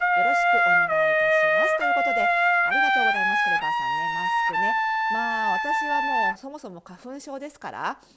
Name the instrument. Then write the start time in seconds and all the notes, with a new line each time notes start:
trumpet
0.00 F5
0.88 D#5
1.80 F5
2.71 G5
3.14 G#5
3.61 A#5
4.53 A5